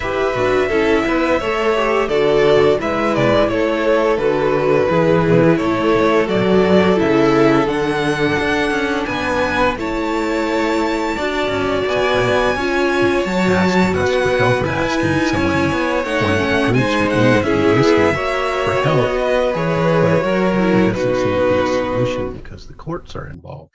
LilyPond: <<
  \new Staff \with { instrumentName = "violin" } { \time 4/4 \tempo 4 = 86 e''2. d''4 | e''8 d''8 cis''4 b'2 | cis''4 d''4 e''4 fis''4~ | fis''4 gis''4 a''2~ |
a''4 gis''2 a''4 | fis''4 gis''2 fis''4 | gis''8 fis''8 e''2 dis''4 | cis''2 b'2 | }
  \new Staff \with { instrumentName = "violin" } { \time 4/4 b'4 a'8 b'8 cis''4 a'4 | b'4 a'2 gis'4 | a'1~ | a'4 b'4 cis''2 |
d''2 cis''2 | b'2 cis''2 | c''4 gis'4 cis''4. b'8~ | b'4 ais'4 fis'2 | }
  \new Staff \with { instrumentName = "viola" } { \time 4/4 g'8 fis'8 e'4 a'8 g'8 fis'4 | e'2 fis'4 e'4~ | e'4 fis'4 e'4 d'4~ | d'2 e'2 |
fis'2 f'4 fis'4~ | fis'4 e'2 dis'8 cis'8 | dis'4 e'4 fis'2 | gis'4 fis'8 e'8 dis'2 | }
  \new Staff \with { instrumentName = "cello" } { \time 4/4 e'8 d'8 cis'8 b8 a4 d4 | gis4 a4 d4 e4 | a4 fis4 cis4 d4 | d'8 cis'8 b4 a2 |
d'8 cis'8 b4 cis'4 fis4 | b4 e'8 dis'8 cis'8 b8 a4 | gis4 cis'8 b8 ais4 b4 | e4 fis4 b,2 | }
>>